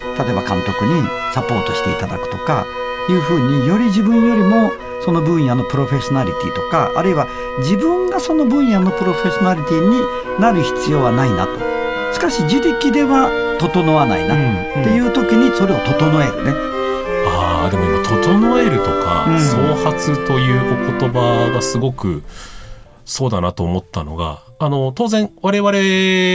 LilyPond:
<<
  \new Staff \with { instrumentName = "oboe" } { \time 4/4 \tempo 4 = 88 dis''4. e''8 fis''4 dis''4~ | dis''2 cis''4 dis''4~ | dis''1~ | dis''8 e''8 fis''4 dis''4 b'4 |
dis''4 f''4 fis''4 f''4 | g''2 f''4 g''8 f''8 | dis''4 d''8 dis''16 f''16 d''4 e''4~ | e''4 d''2 c''4 | }
  \new Staff \with { instrumentName = "violin" } { \time 4/4 b'2 cis''4 b'4~ | b'2 cis''4 b'4~ | b'1~ | b'4 cis''4 b'4 fis'4~ |
fis'4 b'4 ais'2~ | ais'4. c''8 d''2~ | d''8 c''4 b'16 a'16 b'8 a'8 g'4 | a'2 g'8 f'8 e'4 | }
  \new Staff \with { instrumentName = "viola" } { \time 4/4 fis'1~ | fis'1~ | fis'1~ | fis'2. dis'4~ |
dis'2. d'4 | dis'2 f'4 d'4 | dis'8 g'8 gis'8 d'8 g'8 f'8 e'8 d'8 | c'2 b4 g4 | }
  \new Staff \with { instrumentName = "bassoon" } { \time 4/4 b,4 b4 ais4 b4~ | b2 ais4 b4~ | b1~ | b4 ais4 b4 b,4 |
b4 ais8 gis8 ais2 | dis2 ais4 b4 | c'4 f4 g4 c'8 b8 | a8 g8 f4 g4 c4 | }
>>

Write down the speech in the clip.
例えば監督にサポートしていただくとかいうふうにより自分よりもその分野のプロフェッショナリティとかあるいは自分がその分野のプロフェッショナリティになる必要はないなと。しかし自力では整わないなっていう時にそれを整えるね。ああ、でも今、整えるとか、うん。創発というお言葉がすごく、そうだなと思ったのが、あの、当然、我々、